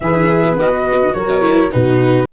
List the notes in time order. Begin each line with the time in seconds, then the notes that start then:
0.00 E3 G#4 B4 E5
0.55 B3 F#4 D#5
1.13 F#3 A#4 C#5
1.41 E4
1.71 B2 D#4 F#4 B4